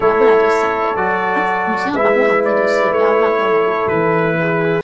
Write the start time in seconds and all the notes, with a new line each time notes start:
0.00 A3 E4 A4 C#5
0.95 F#3 F#4 D5
1.94 G#3 E4 B4 E5
2.44 D5
2.90 A3 C#5
3.40 A4
3.87 E3 B4
4.40 G#4